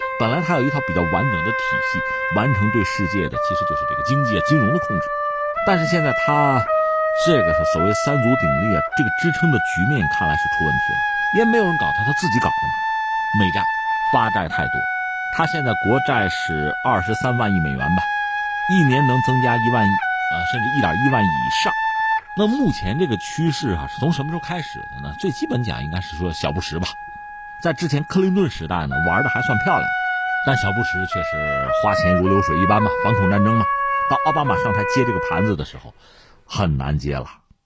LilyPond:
\new Staff \with { instrumentName = "trumpet" } { \time 4/4 \tempo 4 = 54 c''2. d''4~ | d''4 e''4 dis''4 e''4 | fis''4 gis''2 a''4~ | a''4 fis''2. |
gis''4 a''4 fis''8 gis''8 a''4 | gis''1~ | gis''2 fis''2 | e''8 dis''8 cis''8 b'8 cis''4 b'4 | }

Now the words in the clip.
本来它有一套比较完整的体系，完成对世界的其实就是这个经济啊、金融的控制。但是现在它这个所谓三足鼎立啊，这个支撑的局面看来是出问题了，因为没有人搞它，它自己搞的嘛，美债。发债太多，他现在国债是二十三万亿美元吧，一年能增加一万亿啊，甚至一点一万亿以上。那目前这个趋势啊，是从什么时候开始的呢？最基本讲，应该是说小布什吧，在之前克林顿时代呢，玩的还算漂亮，但小布什却是花钱如流水一般嘛，反恐战争嘛。到奥巴马上台接这个盘子的时候，很难接了，